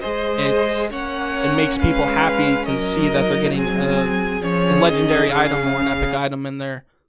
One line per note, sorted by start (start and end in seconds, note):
0.00 0.91 G#3
0.00 0.90 G#4
0.00 0.89 C5
0.00 0.88 D#5
0.90 1.79 A#3
0.90 3.09 C#4
0.90 1.78 C#5
0.90 1.78 F#5
1.78 2.67 G#3
1.78 2.65 B4
1.78 2.65 F5
2.65 4.40 F#3
2.65 3.53 A#4
2.65 3.53 D#5
3.09 3.53 D#4
3.54 4.41 C4
3.54 6.17 G#4
3.54 4.42 G#5
4.40 4.85 F3
4.40 6.17 C#4
4.40 4.86 C#5
4.87 5.31 D#3
4.87 5.29 D#5
5.29 6.17 C#3
5.29 6.17 F5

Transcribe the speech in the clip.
it's it makes people happy to see that they're getting a, a legendary item or an epic item in their